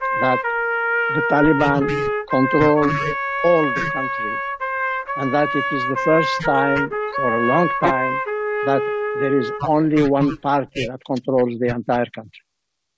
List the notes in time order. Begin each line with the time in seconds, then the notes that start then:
0.00 C5
0.43 A#4
1.79 G#4
2.29 C5
2.75 C#5
4.59 C5
5.06 C#5
5.95 C5
6.43 A#4
6.91 G#4
7.12 C#5
7.81 C5
8.26 G#4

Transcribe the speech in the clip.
that the Taliban control all the country and that it is the first time for a long time that there is only one party that controls the entire country.